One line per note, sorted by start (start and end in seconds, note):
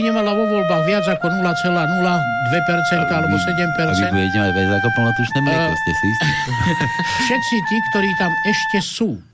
0.00 1.18 D#5
1.19 4.10 F5
4.10 5.28 G5
5.29 6.47 A5
6.50 7.64 A#5
7.64 8.81 A5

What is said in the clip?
nemala vo voľbách viac ako 0,02% alebo Vy- A vy 7%. budete mať viac ako plnotučné mlieko, Eh. ste si istí? Všetci tí, ktorí tam ešte sú